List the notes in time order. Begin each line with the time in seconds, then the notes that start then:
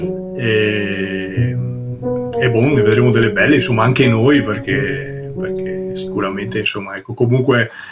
0.00 F#3
1.36 B2
2.02 B3
2.32 A#3
2.70 G#3
3.36 F#3
4.00 C#4
4.71 C#3
5.35 F#3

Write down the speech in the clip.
e, e boh, ne vedremo delle belle, insomma, anche noi perché perché sicuramente insomma ecco comunque